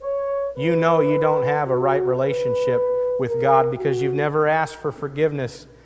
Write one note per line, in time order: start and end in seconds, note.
0.00 0.54 C#5
0.55 1.62 B4
1.65 2.19 F#4
2.19 3.27 B4
3.27 3.76 A#4
3.76 4.30 F#4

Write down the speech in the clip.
you know you don't have a right relationship with God because you've never asked for forgiveness